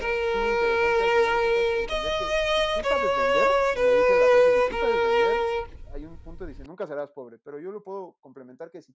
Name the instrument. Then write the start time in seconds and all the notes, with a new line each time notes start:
violin
0.00 A#4
1.88 D#5
2.83 C#5
3.75 B4
4.71 A#4